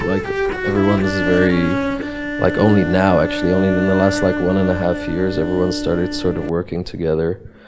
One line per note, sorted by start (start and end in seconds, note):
0.00 0.24 A4
0.25 0.50 G4
0.52 0.75 F#4
0.75 1.00 E4
1.01 1.50 D4
1.50 2.00 C#4
2.01 6.49 D4